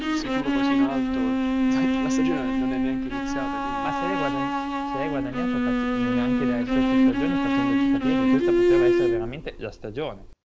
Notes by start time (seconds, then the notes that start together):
0.00 D#4
0.25 C4
0.44 C#4
0.88 C4
3.10 C#4
5.33 B3
6.67 C4
7.13 C#4
8.00 C4
8.39 F4